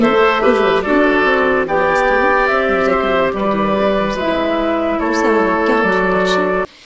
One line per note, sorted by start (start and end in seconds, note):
0.00 0.83 A3
0.00 0.41 A4
0.00 0.42 C5
0.00 0.81 E5
0.41 0.83 G4
0.41 0.83 B4
0.81 1.24 D4
0.81 1.67 F#4
0.81 1.66 A4
0.81 1.64 D5
1.24 1.66 C4
1.67 2.49 B3
1.67 4.17 G4
1.67 2.90 D5
1.67 2.46 G5
2.46 3.33 C4
2.46 3.30 E5
2.90 3.32 C5
3.33 4.14 G3
3.33 4.99 B4
3.33 4.16 D5
4.14 4.98 G#3
4.14 4.99 E5
4.21 5.84 E4
4.99 5.83 A3
4.99 6.65 A4
4.99 5.82 C#5
5.82 6.65 F#3
5.82 6.65 F#4
5.82 6.65 D5